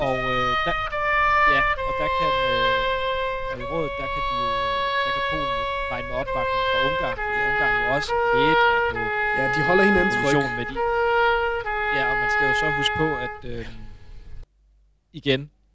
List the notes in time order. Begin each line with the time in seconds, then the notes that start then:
0.00 D#5
0.91 D5
1.76 C5
3.59 C#5
6.26 C5
7.16 G#4
8.08 A#4
8.93 G#4
10.75 A#4
11.64 G#4